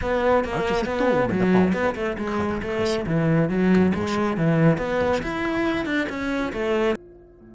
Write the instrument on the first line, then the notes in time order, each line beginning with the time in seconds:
cello
0.01 B3
0.44 A#3
0.85 B3
1.31 F#3
1.73 B3
1.95 A3
2.18 G#3
2.62 A3
3.06 E3
3.49 F#3
3.94 G#3
4.37 E3
4.77 B3
5.23 E4
5.85 D4
6.09 C#4
6.52 A3